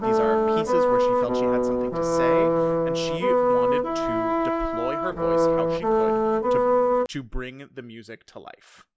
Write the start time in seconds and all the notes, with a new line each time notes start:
0.00 A3
0.65 B3
1.26 B2
1.91 E3
3.19 B3
3.83 E4
5.15 E3
5.81 A3
6.41 B3